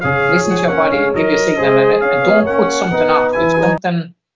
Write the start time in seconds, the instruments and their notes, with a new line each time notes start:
0.00 tuba C#3, trombone G#4, horn C#5, trumpet F5
0.45 tuba F3, trumpet F#5
0.57 trumpet G#5
0.67 tuba A#3, trombone C#4, trumpet F#5
0.91 tuba G#3, trumpet F5
1.13 tuba F#3, trombone A#4, trumpet D#5
1.56 tuba G#3, trombone G#4, horn C5
2.00 tuba C#4, horn C#5, trumpet F5
2.22 tuba B3
2.44 tuba A#3, trombone C#4, trumpet F#5
2.89 tuba B3, trombone D#4, horn B4
3.32 tuba E3, trombone E4, trumpet G#5
3.59 trombone D#4